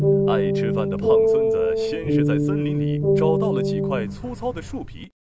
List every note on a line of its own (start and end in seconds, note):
0.00 1.00 G3
1.02 2.02 A3
2.05 3.02 D3
3.02 4.02 G3